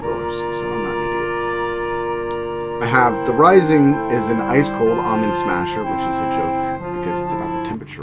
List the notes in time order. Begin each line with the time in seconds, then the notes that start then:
0.00 A#3 F4 D5 A#5
2.92 E4 C5 G5
3.43 D4
3.88 A3 E4
4.35 G3
4.82 F3 F4 A5
5.81 C4 E4 G5
6.78 F3 F4 A5
7.26 E4